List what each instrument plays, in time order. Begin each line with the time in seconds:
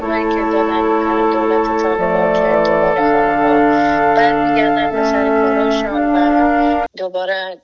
0.00 bassoon A3, clarinet E4, oboe A4, flute C#5
1.97 bassoon F3, clarinet A3, flute D5
2.46 bassoon E3
2.95 bassoon D3, clarinet D4, flute F5
4.90 bassoon A3, clarinet C#4, flute E5
5.89 bassoon D4, clarinet D4, flute F5
6.38 oboe A#4